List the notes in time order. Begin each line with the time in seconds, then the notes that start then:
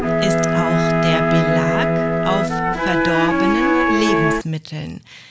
0.00 E3 B3 G#4 E5
2.48 A4 F#5
2.73 E4 B4 G#5
3.05 D#4
3.29 C#4 C#5
3.60 B3
3.86 A3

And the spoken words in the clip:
ist auch der Belag auf verdorbenen Lebensmitteln,